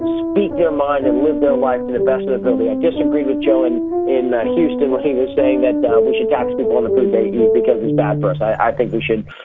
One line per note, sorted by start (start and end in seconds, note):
0.00 0.49 E4
0.50 0.98 C#4
1.02 1.47 D4
1.47 1.96 B3
1.96 2.43 G3
2.43 2.92 C4
2.95 3.43 D4
3.43 3.90 E4
3.90 4.39 F4
4.42 4.88 B3
4.88 5.37 C#4
5.37 5.86 D4
5.87 6.36 A3
6.37 6.61 B3
6.61 6.86 A3
6.86 7.35 G3
7.36 7.82 A3
7.82 8.31 D3